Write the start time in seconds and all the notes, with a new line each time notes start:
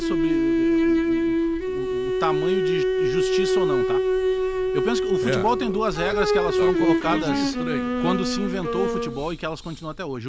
0.00 E4
1.59 F#4
5.95 G#4
6.49 F#4
6.74 E4
7.03 D#4
7.25 C#4
7.53 B3
8.63 A#3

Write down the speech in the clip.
sobre eh, o, o, o, tamanho de justiça ou não, tá? Eu penso que o futebol é, tem duas regras que elas tá foram colocadas estranho, né? quando se inventou o futebol e que elas continuam até hoje.